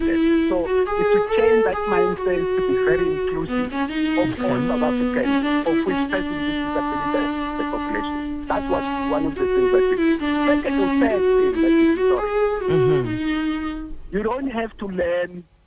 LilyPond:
\new Staff \with { instrumentName = "viola" } { \time 4/4 \tempo 4 = 138 e'4. fis'8 gis'4 a'4 | gis'4 fis'2. | b8 cis'8 dis'4 b2 | cis'8 d'8 e'8 cis'8 d'2~ |
d'2.~ d'8 cis'8~ | cis'4. fis'4. e'8 d'8~ | d'8 cis'4 fis'4 e'4 fis'8 | gis'4 fis'4 dis'2 | }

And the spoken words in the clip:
them. So it's to change that mindset to be very inclusive of Okay. all South Africans, of which persons with disability the population. That's what one of the things that we do. Second or third thing that we do, sorry Mm-hmm. you don't have to learn